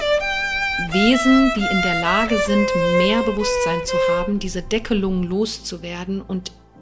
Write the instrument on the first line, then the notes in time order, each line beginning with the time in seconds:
violin
0.00 D5
0.20 G5
0.91 F5
1.12 E5
1.60 F5
2.04 E5
2.29 D5
2.47 C5
3.39 B4
3.87 C5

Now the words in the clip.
Wesen, die in der Lage sind, mehr Bewusstsein zu haben, diese Deckelungen loszuwerden und